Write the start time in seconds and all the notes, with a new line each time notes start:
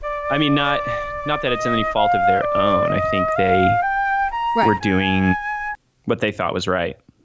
0.02 D5
1.45 D#5
1.95 F5
2.41 D5
2.88 D#5
3.35 F5
3.82 G5
4.30 A#5
4.79 G#5